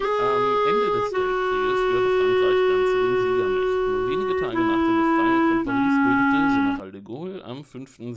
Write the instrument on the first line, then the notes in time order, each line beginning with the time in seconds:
clarinet
0.00 G#4
1.11 F#4
4.52 E4
5.64 C#4